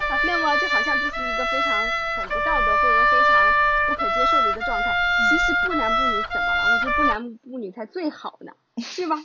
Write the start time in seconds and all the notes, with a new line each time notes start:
0.00 D5
1.12 E5
2.29 D5
3.97 E5
4.60 F5
5.69 E5
6.30 F5
6.85 D5